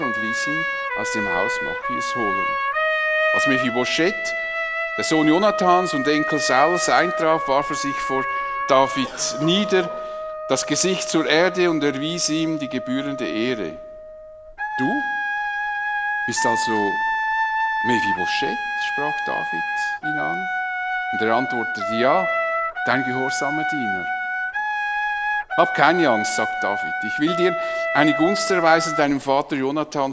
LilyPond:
\new Staff \with { instrumentName = "trumpet" } { \time 4/4 \tempo 4 = 66 cis''4 b'4 cis''4 dis''4 | e''2 dis''2 | cis''2 dis''2~ | dis''1 |
gis''2 a''2 | gis''2 fis''2 | e''4 fis''2 gis''4 | fis''2 e''2 | }